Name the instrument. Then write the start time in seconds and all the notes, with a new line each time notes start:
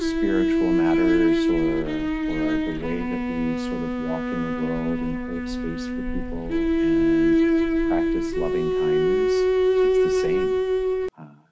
viola
0.00 E4
1.86 D#4
2.81 B3
6.50 E4
8.32 F#4